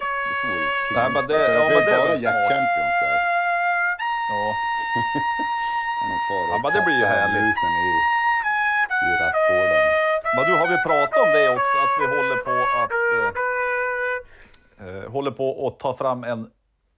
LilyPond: \new Staff \with { instrumentName = "trumpet" } { \time 4/4 \tempo 4 = 135 cis''2. dis''4~ | dis''4 f''2.~ | f''4 ais''2.~ | ais''2. gis''4~ |
gis''4 ais''2 gis''4 | fis''4 dis''2 e''4 | fis''8 e''8 dis''4 cis''4 b'4 | cis''4 ais'4 b'2 | }